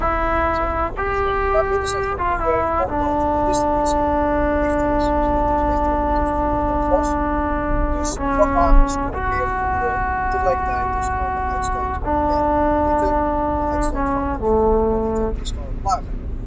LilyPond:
\new Staff \with { instrumentName = "trombone" } { \time 4/4 \tempo 4 = 125 e'2 g'2~ | g'8 f'8 e'4 d'2~ | d'1~ | d'1~ |
d'4 cis'2 fis'4~ | fis'1~ | fis'4 d'2.~ | d'4 cis'4 a2 | }